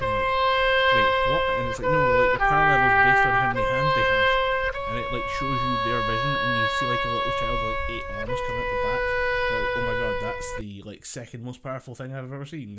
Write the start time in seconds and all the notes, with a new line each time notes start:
0.00 C5
1.82 B4
2.39 G4
3.54 C5
4.73 C#5
8.27 B4